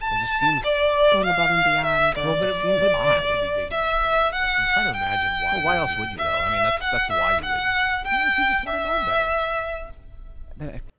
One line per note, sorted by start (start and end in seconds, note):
0.00 0.62 A5
0.63 1.23 D5
1.23 1.83 F5
1.83 2.14 E5
2.15 3.70 D5
3.70 4.32 E5
4.32 4.93 F#5
4.93 6.17 G5
6.18 6.80 E5
6.80 7.10 F#5
7.10 7.41 E5
7.42 8.04 F#5
8.04 8.66 G5
8.66 9.90 E5